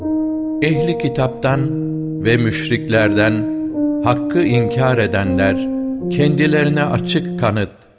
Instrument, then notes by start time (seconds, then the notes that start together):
tuba
0.00 D#4
0.72 A#3
1.48 D#3
2.95 D#4
3.73 D4
4.48 A#3
5.23 C4
6.00 F3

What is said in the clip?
Ehli kitaptan ve müşriklerden hakkı inkar edenler kendilerine açık kanıt